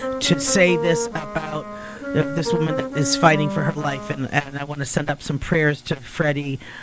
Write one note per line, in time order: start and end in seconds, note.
0.00 0.22 C4
0.22 0.44 C#4
0.46 0.65 C4
0.65 1.10 A#3
1.11 1.99 G#3
2.00 2.44 C#4
2.44 2.66 A#3
2.67 2.89 C4
2.90 3.30 C#4
3.30 3.74 G3
3.75 4.19 G#3